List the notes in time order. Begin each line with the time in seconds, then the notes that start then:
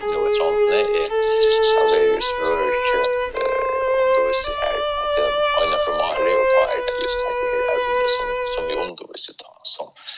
0.00 G#4
1.09 A4
2.19 B4
3.34 C5
4.43 D5
6.13 C5
6.66 B4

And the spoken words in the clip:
nu ett sånt nej är alltså ju svårt eh undervist här heter ena från Mali och ta är det just det här även som som vi undervist ta som